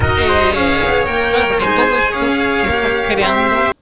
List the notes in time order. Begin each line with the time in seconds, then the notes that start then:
0.00 D#4 F#4 A#4 D#5
0.28 C5
0.52 C#4 G#4 C#5 F5
0.83 B3
1.06 A#3 A#4 G5
1.59 G#3 D#4 C5 G#5
1.86 G#4
2.11 C#4 C#5 F5
2.64 A#3 G4
3.21 C4 C5 E5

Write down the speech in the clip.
Eh, claro, porque todo esto que estás creando